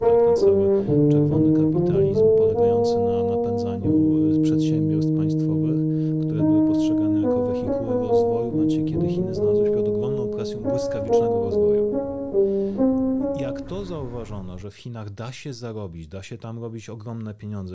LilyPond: \new Staff \with { instrumentName = "tuba" } { \time 4/4 \tempo 4 = 141 ais4 g4 d4 dis4 | f8 g8 a4 ais2~ | ais4 dis2.~ | dis2. dis'4~ |
dis'4 b4 cis'8 b8 ais4 | dis4 f8 fis8 gis2~ | gis4 cis'4 ais4 gis4 | cis'4 g4 c'4 cis'4 | }